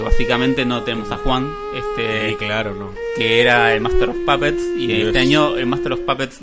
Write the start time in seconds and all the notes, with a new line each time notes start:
0.00 A#4
0.58 G#4
2.95 A#4
3.52 G#4
3.80 F#4
4.11 F4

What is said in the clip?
básicamente no tenemos a Juan, este, Y claro, no. que era el Master of Puppets, y Yes. este año el Master of Puppets